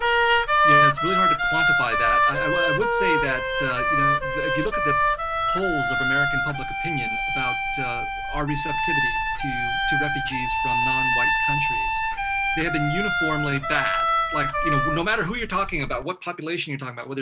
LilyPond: \new Staff \with { instrumentName = "oboe" } { \time 4/4 \tempo 4 = 128 ais'4 d''4 e''4 f''4 | d''4 c''4 ais'4 c''4 | d''4 c''4 d''4 e''4 | f''2 g''2~ |
g''2 a''2 | g''2 a''2~ | a''2 g''4 f''4~ | f''4 e''2 d''4 | }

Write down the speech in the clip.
Yeah, it's really hard to quantify that. I would say that uh, you know if you look at the polls of American public opinion about uh, our receptivity to to refugees from non-white countries, they have been uniformly bad. Like you know, no matter who you're talking about, what population you're talking about, whether